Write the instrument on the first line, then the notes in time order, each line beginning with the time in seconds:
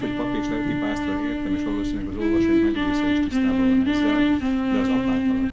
viola
0.00 D4
2.20 E4
2.75 D4
3.31 C4
3.86 D4
4.40 C4